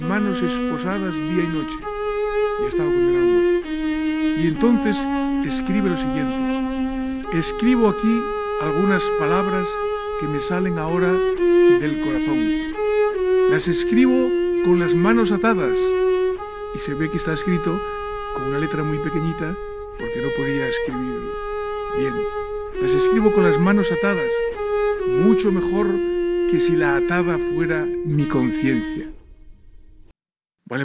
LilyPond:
\new Staff \with { instrumentName = "viola" } { \time 4/4 \tempo 4 = 66 b4 dis'4 gis'4 f'4 | dis'4 cis'4 c'2 | gis'1 | fis'8 f'8 dis'4 gis'8 fis'8 f'4~ |
f'4 fis'4 gis'2~ | gis'2 ais'4 gis'4~ | gis'4 fis'8 gis'8 ais'4 gis'8 fis'8 | f'2. dis'4 | }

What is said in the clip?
manos esposadas día y noche. Ya estaba condenado a muerte. Y entonces escribe lo siguiente. Escribo aquí algunas palabras que me salen ahora del corazón. Las escribo con las manos atadas. Y se ve que está escrito con una letra muy pequeñita porque no podía escribir bien. Las escribo con las manos atadas, mucho mejor que si la atada fuera mi conciencia. Vale